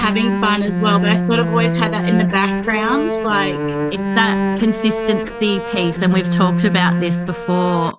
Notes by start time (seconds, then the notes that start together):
0.00 G3
0.66 F3
1.31 E3
1.95 F3
2.32 G3
2.64 A3
3.29 D3
3.94 G3
4.61 A3
5.28 A#3
5.95 F3
7.27 A#3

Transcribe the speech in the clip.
having fun as well. But I sort of always had that in the background. Like it's that consistency piece. And we've talked about this before